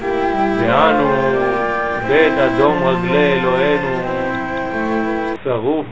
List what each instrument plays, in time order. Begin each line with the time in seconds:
0.00 double bass A#3, cello E4, flute G4 G5
0.30 double bass G3
0.65 double bass A3, cello F4, flute C5 F5
1.02 flute G5
1.32 double bass A#3, flute D5
2.01 double bass C4, cello E4, flute C5
2.67 double bass F3, cello F4, flute A5
4.02 double bass C4, cello E4, flute G5
4.72 double bass A3
5.03 flute B4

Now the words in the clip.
ואנו בית אדום רגלי אלוהינו שרוף